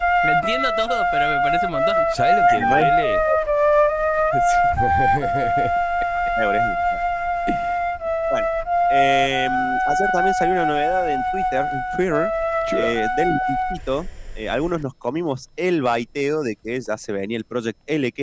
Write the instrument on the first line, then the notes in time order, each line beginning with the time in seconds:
flute
0.00 F5
0.42 E5
0.86 F5
1.71 E5
2.16 F5
2.60 G5
2.80 F5
3.01 D#5
3.46 D5
3.88 D#5
4.31 F5
4.76 G5
5.20 F5
7.99 E5
8.64 F5
9.27 F#5
12.07 E5
12.93 F#5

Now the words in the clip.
Entiendo todo, pero me parece un montón. ¿Sabes lo que Además- duele? Sí. Euro, es la- bueno, eh, ayer también salió una novedad en Twitter, en Twitter eh, del baitito. Eh, algunos nos comimos el baiteo de que ya se venía el Project L, que